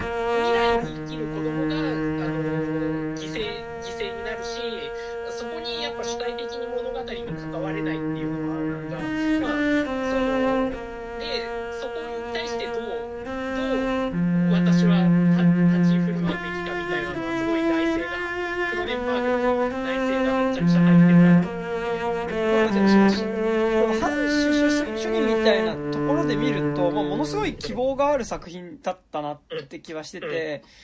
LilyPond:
\new Staff \with { instrumentName = "cello" } { \time 4/4 \tempo 4 = 70 ais4 dis2. | ais1~ | ais8 dis2 dis'8 d'8 c'8~ | c'8 ais2. c'8~ |
c'8 f2~ f8 f'4 | e'4 f'4 b4 c'4 | f4 ais4 a8 g8 a4 | d'4 a4 d2 | }